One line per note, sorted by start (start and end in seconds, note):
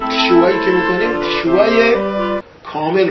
0.00 0.97 A3
0.00 0.48 C4
0.00 0.47 E4
0.00 0.48 A4
0.47 0.95 E4
0.47 1.19 A4
0.47 1.21 C5
0.95 1.42 D3
0.95 1.43 F4
1.19 1.43 B4
1.19 1.45 D5
1.42 1.91 C3
1.42 2.16 G4
1.42 1.93 C5
1.42 1.92 E5
1.92 2.41 G3
1.92 2.41 B4
1.92 2.41 D5
2.16 2.40 F4